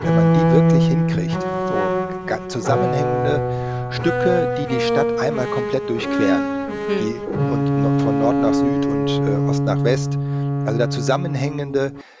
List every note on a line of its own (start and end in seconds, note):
0.02 1.33 E3
1.33 2.66 F#3
2.67 4.01 B2
4.01 4.67 B3
4.67 5.33 A#3
5.34 6.00 G#3
6.02 6.68 C#4
6.68 7.34 G#3
7.35 12.01 C#3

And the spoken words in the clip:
Wenn man die wirklich hinkriegt, so zusammenhängende Stücke, die die Stadt einmal komplett durchqueren. Hm. Die, und no, von Nord nach Süd und äh, Ost nach West, also da zusammenhängende